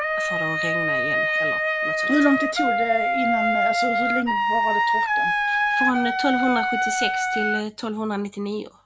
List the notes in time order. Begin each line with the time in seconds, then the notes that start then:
0.00 D#5
2.55 F5
4.26 A#5
5.06 G#5
5.93 F#5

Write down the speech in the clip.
för det att regna igen eller något sånt. Hur lång tid tog det innan, alltså hur länge varade torkan? Från 1276 till eh, 1299.